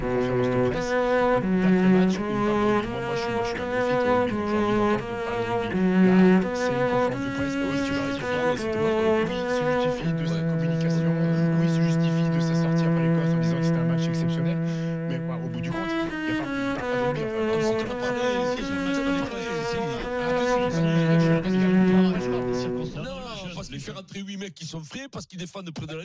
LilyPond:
\new Staff \with { instrumentName = "cello" } { \time 4/4 \tempo 4 = 84 b,4 b4 fis4 gis4 | ais4 b4 gis4 ais4 | fis4 b4 cis'4. b8 | a4 b4 e2~ |
e1~ | e2 e'8 dis'8 cis'8 b8 | a4 b4 cis'4 ais4 | b4 e4 fis4 b,4 | }